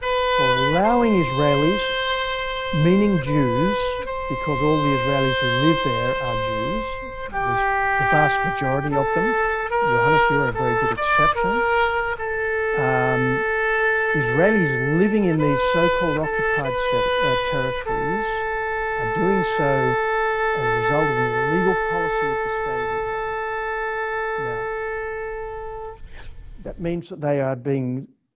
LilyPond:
\new Staff \with { instrumentName = "oboe" } { \time 4/4 \tempo 4 = 74 b'4 c''2. | b'4 c''2.~ | c''4 g'2 a'4 | ais'4 a'8 d''8 ais'4 a'4~ |
a'2. b'4 | a'8 b'4. a'2~ | a'1~ | a'1 | }